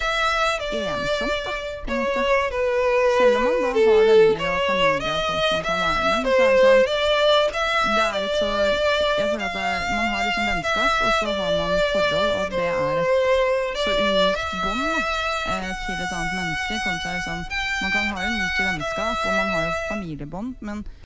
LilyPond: \new Staff \with { instrumentName = "violin" } { \time 4/4 \tempo 4 = 96 e''4 d''2 cis''4 | b'2 a'4 cis''4 | dis''4 e''4 c''4 d''4 | e''4 d''2 f''4~ |
f''4 e''4 d''2 | c''2 d''4 e''4~ | e''4 fis''2. | g''4 fis''4 e''2 | }